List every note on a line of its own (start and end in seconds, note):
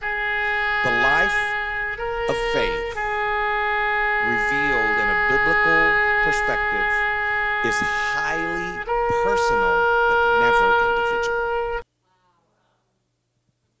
0.01 1.98 G#4
1.98 2.95 A#4
2.95 8.85 G#4
8.87 11.82 A#4